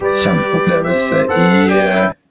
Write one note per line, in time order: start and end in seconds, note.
0.00 0.85 G3
0.00 1.27 G4
0.00 0.86 B4
0.00 0.83 D5
0.83 1.28 C4
0.83 1.68 C5
0.83 1.26 E5
1.27 1.49 B3
1.27 1.69 A4
1.27 1.68 F#5
1.49 1.70 A3
1.68 1.91 B3
1.68 1.90 G4
1.68 1.89 D5
1.68 2.11 G5
1.91 2.12 C#4
1.91 2.12 E4
1.91 2.12 E5